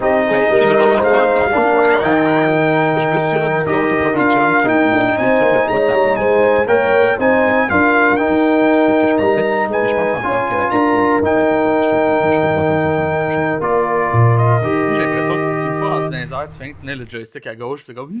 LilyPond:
<<
  \new Staff \with { instrumentName = "trumpet" } { \time 4/4 \tempo 4 = 119 dis''2 f''2 | g''2.~ g''16 dis''8.~ | dis''16 f''4 g''4 gis''4 ais''8.~ | ais''16 gis''4 g''4 gis''4 f''8.~ |
f''16 g''2 ais''4 gis''8.~ | gis''4~ gis''16 ais''4 g''4.~ g''16~ | g''2. d''4~ | d''8 dis''2.~ dis''8 | }
  \new Staff \with { instrumentName = "horn" } { \time 4/4 g'8 gis'8 ais'4 c''4 ais'4~ | ais'1~ | ais'2~ ais'16 c''4 cis''8.~ | cis''16 c''4 cis''4 c''4 ais'8.~ |
ais'2.~ ais'16 b'8.~ | b'16 cis''8 b'8 ais'2~ ais'8.~ | ais'1~ | ais'1 | }
  \new Staff \with { instrumentName = "trombone" } { \time 4/4 dis'2. d'4 | dis'2.~ dis'16 g'8.~ | g'16 f'4 dis'2~ dis'8.~ | dis'4~ dis'16 ais'4 dis'4 f'8.~ |
f'16 dis'2.~ dis'8.~ | dis'16 f'2 dis'4.~ dis'16~ | dis'2. f'4~ | f'4 g'2. | }
  \new Staff \with { instrumentName = "tuba" } { \time 4/4 c'4 g4 gis4 ais4 | dis2.~ dis16 dis'8.~ | dis'16 d'4 dis'8 d'8 c'8 ais8 gis8 g16~ | g16 gis4 ais4 c'4 d'8.~ |
d'16 dis'2 g4 gis8.~ | gis16 cis'4 d'4 dis'4.~ dis'16~ | dis'16 dis2~ dis8. ais4 | ais,4 dis2. | }
>>